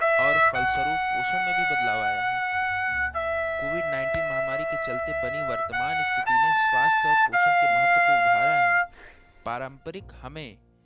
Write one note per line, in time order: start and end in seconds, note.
0.00 0.52 E5
0.54 3.13 F#5
3.13 5.72 E5
5.72 6.24 F#5
6.25 7.30 A5
7.32 8.88 F5